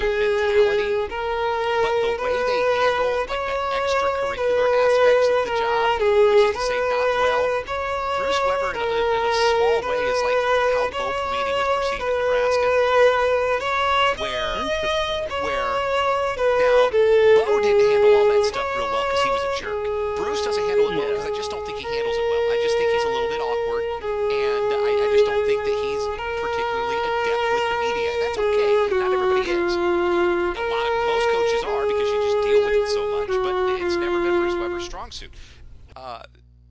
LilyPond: \new Staff \with { instrumentName = "violin" } { \time 4/4 \tempo 4 = 55 gis'4 ais'4 b'4 cis''4 | b'4 ais'8 gis'8 b'4 cis''4 | ais'4 b'4 cis''4 b'4~ | b'8 cis''8 dis''4 cis''4 b'8 a'8 |
gis'4 cis''4 gis'2 | ais'2 gis'2 | ais'2 gis'8 fis'8 f'4 | ais'4 gis'4. fis'8 f'4 | }